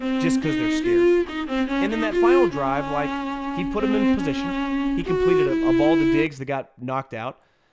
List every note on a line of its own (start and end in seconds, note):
0.00 0.41 C4
0.43 0.83 D#4
0.83 1.25 F4
1.28 1.47 D#4
1.47 1.67 C4
1.67 1.88 C#4
1.91 2.11 D#4
2.11 2.51 F4
2.51 3.76 C#4
3.78 4.17 C4
4.17 5.01 C#4
5.06 5.48 F#4
5.48 6.27 E4